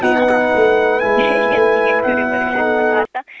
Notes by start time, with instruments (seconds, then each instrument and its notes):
0.00 tuba B3, trombone D#4, horn B4, trumpet F#5
0.55 tuba A3
0.99 tuba G#3, trombone E4, trumpet G#5
1.53 tuba A3
2.02 tuba B3, trumpet F#5
2.56 trombone D#4, horn A4